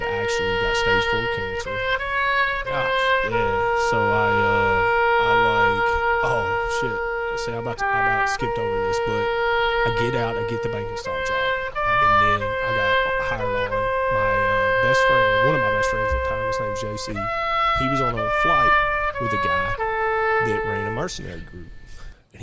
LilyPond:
\new Staff \with { instrumentName = "oboe" } { \time 4/4 \tempo 4 = 91 ais'2~ ais'8 c''8 cis''4 | c''4 ais'2.~ | ais'2.~ ais'8. g'16~ | g'8. ais'2.~ ais'16~ |
ais'8. c''4 d''4 c''4~ c''16~ | c''16 b'8 c''2.~ c''16~ | c''2 e''4. d''8~ | d''4 cis''4 a'2 | }